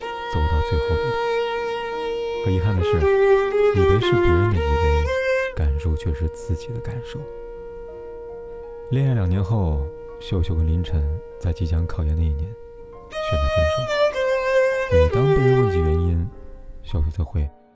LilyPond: \new Staff \with { instrumentName = "violin" } { \time 4/4 \tempo 4 = 119 ais'1~ | ais'4. gis'8 g'4 gis'8 g'8 | f'4 ais'4 c''4 ais'4~ | ais'1~ |
ais'1~ | ais'1~ | ais'2 dis''4. d''8 | c''4. b'8 g'2 | }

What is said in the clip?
走到最后的一对。可遗憾的是，以为是别人的以为，感受却是自己的感受。恋爱两年后，秀秀跟林晨在即将考研那一年选择分手。每当被人问及原因，小雪则会